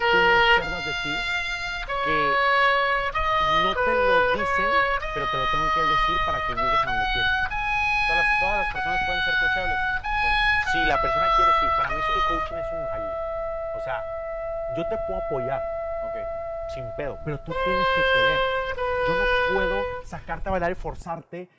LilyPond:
\new Staff \with { instrumentName = "oboe" } { \time 4/4 \tempo 4 = 96 ais'4 f''2 cis''4~ | cis''4 dis''4 b'4 cis''4 | dis''2~ dis''8 e''8 fis''4 | gis''2 fis''2 |
gis''4 fis''8 e''4. dis''4 | e''1~ | e''1 | c''2 b'2 | }